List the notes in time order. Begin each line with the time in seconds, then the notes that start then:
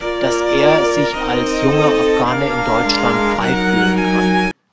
0.00 A#3 F4 A#4 D5
1.13 C4 D#4 D#5
1.68 A4
2.26 A#3 D4 A#4 F5
2.84 G#3
3.37 F#3 D#4 F#5
3.96 G#5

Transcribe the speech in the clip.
dass er sich als junger Afghane in Deutschland frei fühlen kann?